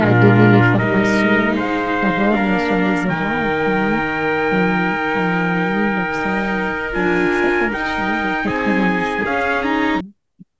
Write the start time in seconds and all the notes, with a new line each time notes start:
0.00 A#2 D4 F4 A#4
0.77 G3 D#4 A#4 D#5
1.55 G#3 C5 F5
2.31 A#3 D4 A#4
3.08 D#3 D#4 G5
6.17 D#4
6.92 D4 F4 G#5
7.71 D#4 G5
8.45 C4 G#4 G#5
9.25 C#4 F5
9.62 D#4 A#5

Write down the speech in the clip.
à donner les formations d'abord euh, sur les auras en premier en 1997, on dit chez nous, donc 97.